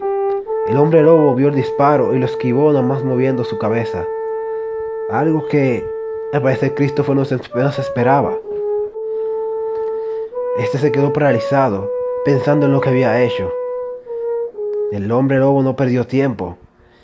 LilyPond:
\new Staff \with { instrumentName = "horn" } { \time 4/4 \tempo 4 = 128 g'4 a'4 b'4 a'4~ | a'1~ | a'1~ | a'1 |
d''8 cis''8 b'8 a'8 gis'4 a'4~ | a'2 b'4 a'4 | cis''4 b'2.~ | b'2 ais'4 gis'4 | }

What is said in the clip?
El hombre lobo vio el disparo y lo esquivó nada más moviendo su cabeza. Algo que al parecer Christopher no se, no se esperaba. Este se quedó paralizado, pensando en lo que había hecho. El hombre lobo no perdió tiempo